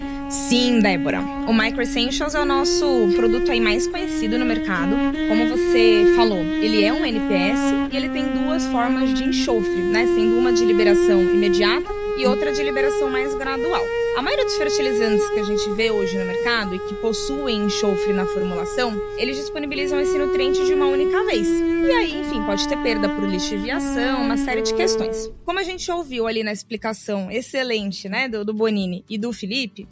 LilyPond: \new Staff \with { instrumentName = "viola" } { \time 4/4 \tempo 4 = 76 cis'2. f'4~ | f'4 dis'4 cis'8 dis'8 f'4 | dis'4 cis'4 c'2 | f'2. gis'4~ |
gis'4 ais'4 gis'2 | ais'4 gis'2.~ | gis'4 fis'2 e'4 | d'2 cis'4 a4 | }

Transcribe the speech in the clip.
Sim, Débora. O Micro Essentials é o nosso produto aí mais conhecido no mercado. Como você falou, ele é um NPS e ele tem duas formas de enxofre, né? Sendo uma de liberação imediata e outra de liberação mais gradual. A maioria dos fertilizantes que a gente vê hoje no mercado e que possuem enxofre na formulação, eles disponibilizam esse nutriente de uma única vez. E aí, enfim, pode ter perda por lixiviação, uma série de questões. Como a gente ouviu ali na explicação excelente, né, do, do Bonini e do Felipe,